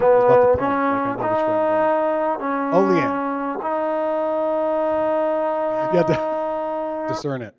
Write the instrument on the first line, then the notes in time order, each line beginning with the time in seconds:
trombone
0.00 B3
0.58 C#4
1.22 D#4
2.39 C#4
3.62 D#4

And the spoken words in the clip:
I was about to point, like I know which way I'm going. Olean had to discern it.